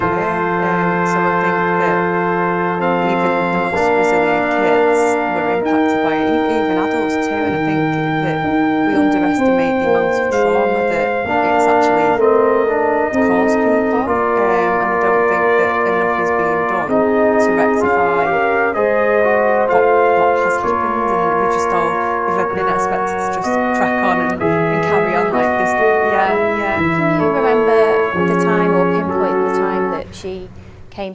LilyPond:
<<
  \new Staff \with { instrumentName = "trumpet" } { \time 4/4 \tempo 4 = 64 c''2. f''4~ | f''2 g''2~ | g''2. f''4~ | f''4 dis''2 d''4~ |
d''2 dis''4 f''4 | dis''4 f''4 cis''2~ | cis''4 dis''4 e''4 dis''4 | e''4 cis''2 a'4 | }
  \new Staff \with { instrumentName = "horn" } { \time 4/4 a'1 | ais'1~ | ais'2 c''2 | ais'2 a'4 ais'4~ |
ais'2 gis'4. ais'8 | c''2 ais'2~ | ais'4 b'2.~ | b'4 a'4 gis'4 fis'4 | }
  \new Staff \with { instrumentName = "trombone" } { \time 4/4 f'2. c'4 | d'2 dis'2~ | dis'1 | d'4 c'8 d'8 dis'4 f'4~ |
f'2 dis'4 f'8 g'8 | gis'8 fis'8 f'2. | fis'2 gis'4 fis'4 | e'2 cis'2 | }
  \new Staff \with { instrumentName = "tuba" } { \time 4/4 f1 | ais2 dis'2 | dis4 dis'8 d'8 c'8 ais8 gis4 | ais4 a4 c'4 ais4~ |
ais2 c'4 cis'4 | gis4 a4 ais2 | fis4 b4 e8 gis8 b8 a8 | gis8 e8 a4 f4 fis4 | }
>>